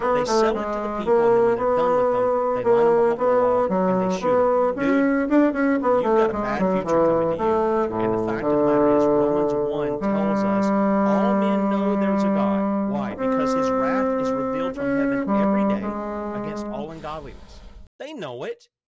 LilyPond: \new Staff \with { instrumentName = "bassoon" } { \time 4/4 \tempo 4 = 114 b8 a8 gis4 ais4 b4~ | b4 ais4 b4 fis4 | b4 cis'4 d'8 cis'8 b8 a8 | gis8 fis8 e4 a4 a,4 |
d2. g4~ | g1~ | g4 c'2. | cis'4 g4 gis2 | }